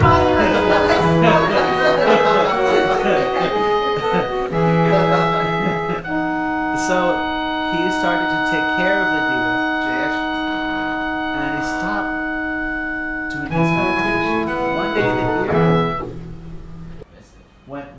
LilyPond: <<
  \new Staff \with { instrumentName = "oboe" } { \time 4/4 \tempo 4 = 120 b'2~ b'8 cis''8 dis''4 | e''4 fis''4 dis''2~ | dis''4 e''2. | fis''1~ |
fis''1~ | fis''1~ | fis''2. gis''4~ | gis''4 fis''2 e''4 | }
  \new Staff \with { instrumentName = "horn" } { \time 4/4 fis'4 gis'4. ais'8 b'4~ | b'4 cis''4 b'2~ | b'1~ | b'1~ |
b'1~ | b'1~ | b'1~ | b'2~ b'8 a'8 gis'4 | }
  \new Staff \with { instrumentName = "saxophone" } { \time 4/4 dis'2 e'4 fis'4 | gis'4 fis'2 gis'4 | a'8 fis'8 gis'2. | dis'1~ |
dis'1~ | dis'1~ | dis'2. e'4~ | e'2 dis'4 b4 | }
  \new Staff \with { instrumentName = "double bass" } { \time 4/4 b4 gis4 e4 b4 | ais8 gis8 ais4 b4 gis4 | b4 e2. | b1~ |
b1~ | b1~ | b2. e8 fis8 | gis8 a8 b4 b,4 e4 | }
>>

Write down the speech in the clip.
father like father like so he started to take care of the deer Jayesh, and he stopped doing his meditation. One day the deer Missed it. Went